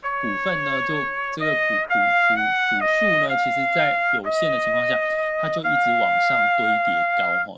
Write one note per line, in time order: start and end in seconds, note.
0.02 1.39 C#5
1.39 1.86 D#5
1.89 2.36 F5
2.36 2.80 F#5
2.80 3.27 D#5
3.29 4.23 F5
4.24 5.63 D#5
5.63 7.49 F5